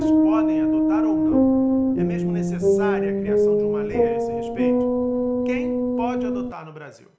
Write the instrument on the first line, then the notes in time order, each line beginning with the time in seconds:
tuba
0.00 D#4
1.32 C4
1.95 F3
2.61 G3
3.25 G#3
3.93 A#3
4.57 B3